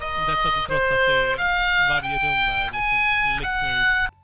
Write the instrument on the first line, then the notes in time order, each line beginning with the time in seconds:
oboe
0.00 D#5
0.68 C5
1.37 F5
2.02 G5
2.73 G#5
3.42 F#5